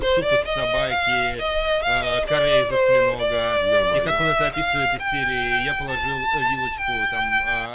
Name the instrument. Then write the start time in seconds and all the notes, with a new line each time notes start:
violin
0.01 C5
0.22 D5
0.44 D#5
0.89 F5
1.38 D#5
1.82 F5
2.02 D#5
2.27 D5
2.69 C5
3.18 D5
4.06 E5
4.53 F5
4.99 G5
5.87 A5
6.77 G5